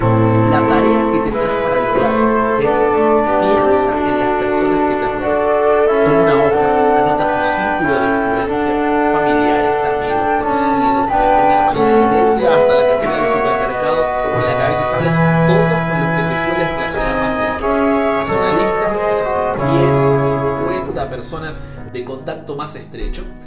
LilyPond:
<<
  \new Staff \with { instrumentName = "flute" } { \time 4/4 \tempo 4 = 92 a'2 b'4 c''4 | d''2 a'2 | d''4 e''4 fis''4 g''4~ | g''4 fis''2~ fis''8 g''8 |
a''4 g''4 fis''4 e''4~ | e''4 dis''2 gis''4~ | gis''2. e''4 | dis''2 cis''2 | }
  \new Staff \with { instrumentName = "viola" } { \time 4/4 e'2 b'4. a'8~ | a'4 g'4 fis'2 | a'2. b'4 | a'1~ |
a'4 b'4 a'4 b'4 | cis''4 b'2.~ | b'2 dis''4 cis''4~ | cis''4 c''4 gis'2 | }
  \new Staff \with { instrumentName = "trombone" } { \time 4/4 c'2 e'2 | d'1 | fis'4 e'4 d'2 | e'4 d'2.~ |
d'8 cis'8 d'4 cis'4 b4 | fis'2. e'4~ | e'2 dis'4 gis'4 | a'4 gis'8 fis'8 e'2 | }
  \new Staff \with { instrumentName = "double bass" } { \time 4/4 a,4 a4 gis4 a4 | b8 a8 b8 c'8 d'2~ | d'4 cis'4 c'4 b4 | cis'4 d'2. |
cis'4 b4 a4 gis4 | ais4 b4 b,4 e4~ | e4 e'4 c'4 cis'4 | fis4 gis4 cis2 | }
>>